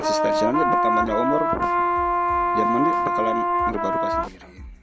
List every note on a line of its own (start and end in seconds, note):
0.00 0.53 D#4
0.53 1.06 F4
1.06 1.59 E4
1.59 3.73 F4
3.73 4.27 E4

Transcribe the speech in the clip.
eksistensi nanti bertambahnya umur ya nanti bakalan berubah-ubah sendiri